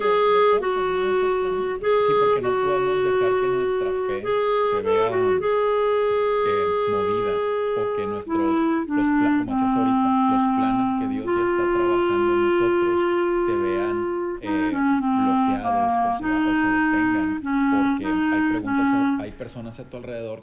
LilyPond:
\new Staff \with { instrumentName = "clarinet" } { \time 4/4 \tempo 4 = 100 gis'4 fis'2 gis'4 | fis'2. gis'4 | a'8 fis'8 gis'2.~ | gis'4.~ gis'16 e'4 d'4 c'16~ |
c'2~ c'8. f'4~ f'16~ | f'1 | dis'8 cis'8 c'4 ais4 dis'4~ | dis'4 cis'4 dis'4 cis'4 | }